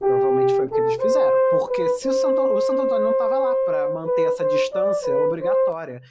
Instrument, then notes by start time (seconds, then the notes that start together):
horn
0.01 G4
0.71 A4
0.98 C5
1.67 B4
2.02 C5
4.04 B4
4.37 C5
4.72 D5
5.03 B4
5.40 C5